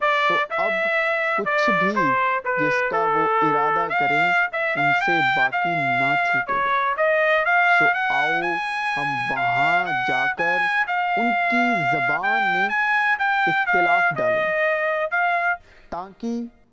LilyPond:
\new Staff \with { instrumentName = "trumpet" } { \time 4/4 \tempo 4 = 123 d''4 e''2 d''4 | c''4 b'4 a'2 | f''4~ f''16 e''8 f''8 g''4 f''8.~ | f''4~ f''16 cis''4 dis''4 f''8.~ |
f''16 fis''4 gis''2 f''8.~ | f''16 fis''4 gis''4 f''4.~ f''16~ | f''4 g''4 gis''4 g''4 | f''4 dis''2 f''4 | }